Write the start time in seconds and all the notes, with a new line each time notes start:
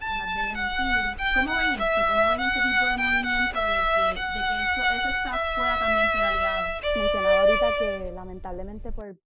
0.00 A5
0.55 F#5
1.18 G5
1.47 F#5
1.79 E5
2.38 F#5
2.97 G5
3.23 F#5
3.54 E5
4.15 F#5
5.32 E5
6.82 D5